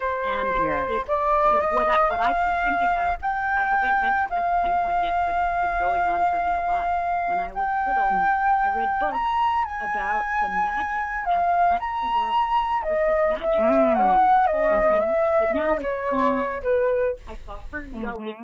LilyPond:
\new Staff \with { instrumentName = "flute" } { \time 4/4 \tempo 4 = 112 c''2 d''4 dis''4 | f''2 g''2 | f''1~ | f''2 g''2~ |
g''4 ais''4 gis''2~ | gis''4 f''4 ais''2 | dis''4 e''4 fis''4 dis''4 | e''4 dis''8 cis''4. b'4 | }